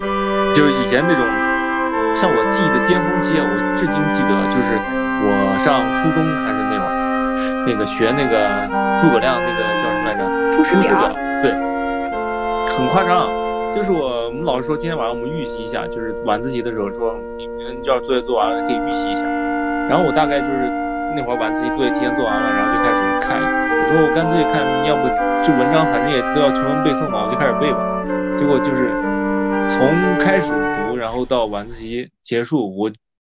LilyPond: <<
  \new Staff \with { instrumentName = "flute" } { \time 4/4 \tempo 4 = 62 d''4 c''2. | b'4 c''4 dis''2~ | dis''8 f''8 g''8 gis''4 g''4 f''8~ | f''2~ f''8 d''4.~ |
d''2. f''4~ | f''2 g''2~ | g''4 f''2 dis''4 | d''4 c''4 ais'4 a'4 | }
  \new Staff \with { instrumentName = "oboe" } { \time 4/4 b'4 g'4 a'2 | g'1~ | g'16 gis'8. ais'8 c''4 ais'4 gis'8 | ais'8 c''2 ais'4.~ |
ais'1~ | ais'2. d''4 | g'4 c''4 g'2 | a'2~ a'8 g'4 fis'8 | }
  \new Staff \with { instrumentName = "clarinet" } { \time 4/4 g'4 e'2 d'4~ | d'4 c'2.~ | c'4. f'8 dis'8 cis'8 dis'8 f'8~ | f'1~ |
f'2. d'4~ | d'2 dis'4 d'4 | dis'2 d'4 c'4 | a4 d'2. | }
  \new Staff \with { instrumentName = "bassoon" } { \time 4/4 g4 c'4 a8 g8 fis4 | g4 c2 c'4 | gis4 g8 f4 ais8 c'8 cis'8~ | cis'8 a2 ais4.~ |
ais1~ | ais2 dis'8 d'8 c'8 b8 | c'8 ais8 a4 b4 c'4 | fis2 g4 d4 | }
>>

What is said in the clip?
就是以前那种，像我记忆的巅峰期，我至今记得，就是我上初中还是那会儿，那个学那个诸葛亮那个叫什么来着？《出师表》。对，很夸张。就是我，我们老师说今天晚上我们预习一下，就是晚自习的时候说你们要作业做完了可以预习一下。然后我大概就是那会儿晚自习作业提前做完了，然后就开始看。我说我干脆看，要不这文章反正也都要全文背诵嘛，我就开始背吧。结果就是从开始读，然后到晚自习结束，我